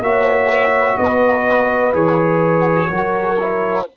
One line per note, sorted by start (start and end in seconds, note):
0.00 0.95 A#3
0.00 1.93 F#4
0.00 0.97 C#5
0.00 0.97 E5
0.97 1.93 B3
0.97 2.87 B4
0.97 1.93 D#5
1.93 2.89 E3
1.93 2.88 G#4
1.93 3.83 C#5
2.89 3.83 F#3
2.89 3.37 F#4
2.89 3.83 A#4
3.39 3.83 E4